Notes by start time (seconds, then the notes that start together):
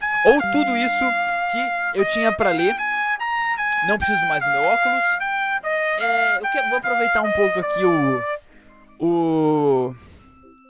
0.00 G#5
0.39 F5
1.97 D#5
2.39 F5
2.58 G5
2.78 G#5
3.19 A#5
3.57 G#5
4.00 G5
4.40 F5
5.20 G5
5.63 D#5
6.00 F5
6.42 G5
6.83 F5
7.23 D#5
7.61 D5